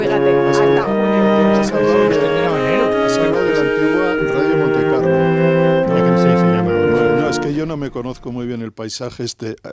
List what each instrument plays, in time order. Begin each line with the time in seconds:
0.00 cello C#3, horn F4 G#4, clarinet C#5
0.82 cello G3, horn D#4 A#4, clarinet D#5
1.67 cello G#3, horn G#4, clarinet C5
2.09 cello A#3, clarinet C#5
2.50 cello C4, clarinet D#5
2.92 cello C#4
3.33 cello D#4, clarinet A#4
4.16 cello D#3, horn G4
4.99 cello E3, horn C4, clarinet C5
5.86 cello F3, horn F4, clarinet A4
6.64 cello D3, horn A#3, clarinet A#4